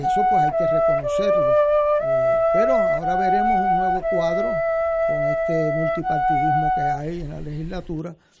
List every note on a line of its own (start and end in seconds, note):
0.00 0.50 F#5
0.50 1.00 E5
1.01 1.99 D5
1.99 2.99 E5
3.00 4.00 F#5
4.00 6.00 E5
6.00 7.00 F#5